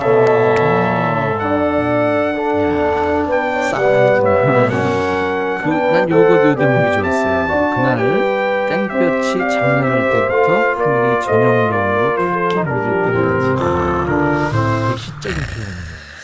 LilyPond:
<<
  \new Staff \with { instrumentName = "trumpet" } { \time 4/4 \tempo 4 = 128 e''2. fis''4~ | fis''2. g''4 | fis''4 e''4 fis''2~ | fis''16 g''8. fis''4 g''4 a''4~ |
a''4 g''2 e''4 | f''4 e''4 f''4 d''4 | dis''4 d''4 c''4 ais'4~ | ais'4 a'4 ais'4 c''4 | }
  \new Staff \with { instrumentName = "horn" } { \time 4/4 cis''2. d''4~ | d''4 a'2 b'8 cis''8 | d''4 cis''8 b'8 ais'2 | b'4 c''4 d''4 e''4 |
d''8 c''8 b'2 c''4 | d''4 c''2 ais'4 | c''4 ais'4~ ais'16 a'8. g'4~ | g'4 f'2 e'4 | }
  \new Staff \with { instrumentName = "trombone" } { \time 4/4 a'1~ | a'4 d'2. | b2 cis'2 | d'4 a'4 g'2 |
fis'4 g'2.~ | g'2 f'2~ | f'2~ f'8. dis'16 d'4 | c'2 d'4 c'4 | }
  \new Staff \with { instrumentName = "tuba" } { \time 4/4 a2. d'4~ | d'2. b4 | g2 fis2 | b4 a4 b4 c'4 |
d'4 g2 c'4~ | c'8 b8 c'8 ais8 a4 ais4 | a4 ais4 f4 g8 f8 | e8 c8 f4 d4 a,4 | }
>>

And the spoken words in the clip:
아~ 음. 야 싸해지네. 네. 그난 요거 요 대목이 좋았어요. 그날 땡볕이 장렬할 때부터 하늘이 저녁 노을로 붉게 물들 때까지. 네, 네. 되게 시적인 표현이네요.